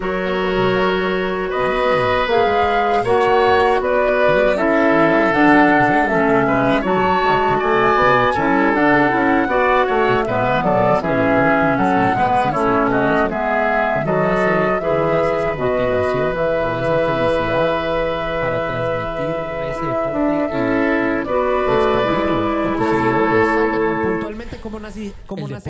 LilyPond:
<<
  \new Staff \with { instrumentName = "flute" } { \time 4/4 \tempo 4 = 79 cis''2 dis''4 f''4 | fis''4 d''4 e''4 fis''4 | e''4 a''4 gis''4. fis''8~ | fis''4. e''8 d''8 e''4 fis''8~ |
fis''8 cis''8 dis''8 e''4 dis''4 e''8~ | e''8 dis''4 e''2~ e''8~ | e''1 | d''2 cis''2 | }
  \new Staff \with { instrumentName = "oboe" } { \time 4/4 ais'2 b'2 | cis''4 b'4 a'2~ | a'8 b'8 cis''4 d''4 a'4~ | a'8 d''8 cis''8 b'8 a'8 gis'4 a'8 |
b'8 e'8 fis'8 gis'4 a'4 b'8~ | b'1~ | b'2. a'4 | b'2 a'2 | }
  \new Staff \with { instrumentName = "clarinet" } { \time 4/4 fis'2. gis'4 | fis'2 e'4 d'4 | cis'4 fis'2 e'8 d'8 | e'8 fis'4 b4 cis'4. |
b8 cis'4 b4 fis'4 gis'8~ | gis'8 fis'4 gis'2~ gis'8~ | gis'2. e'4 | fis'4 e'2. | }
  \new Staff \with { instrumentName = "bassoon" } { \time 4/4 fis2 b4 ais16 gis8. | ais4 b4 cis'4 d'4 | a8 gis8 fis8 gis8 a8 b8 cis'8 d'8 | cis'8 b8 a8 gis8 fis8 e4 fis8 |
gis8 a4 gis4 fis4 e8~ | e8 b,4 e2~ e8~ | e2 e'8 d'8 cis'4 | b8 a8 gis4 a2 | }
>>